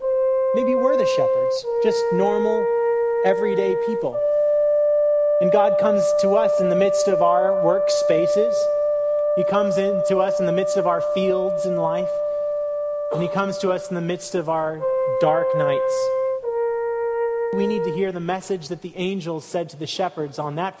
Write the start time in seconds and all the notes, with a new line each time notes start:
0.00 C5
1.63 A#4
4.11 D5
14.79 C5
16.43 A#4